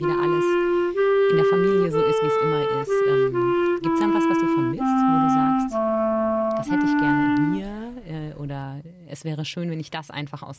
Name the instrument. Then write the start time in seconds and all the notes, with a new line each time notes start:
clarinet
0.00 F4
0.94 G4
1.89 A4
2.86 G4
3.30 F4
3.81 E4
4.75 C4
5.69 A3
6.65 D4